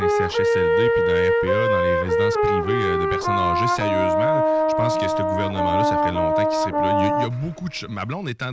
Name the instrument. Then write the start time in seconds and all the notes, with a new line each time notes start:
trombone
0.00 G#4
0.33 A#4
1.46 C5
2.07 A#4
2.34 G#4
2.64 G4
3.23 F4
3.79 D#4
5.54 D4
6.12 D#4
6.71 D4